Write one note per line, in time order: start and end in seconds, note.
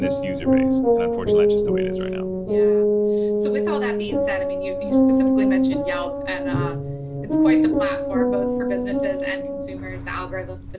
0.00 0.41 C#4
0.45 0.83 C4
0.83 1.23 A#3
1.25 1.65 G#3
1.67 2.46 F#3
2.46 4.08 G#3
4.11 4.90 C#4
4.90 5.71 C4
5.71 6.52 C#4
6.53 7.29 C#3
7.29 7.70 D#4
7.73 8.13 C#4
8.13 8.92 B3
8.92 9.73 C#4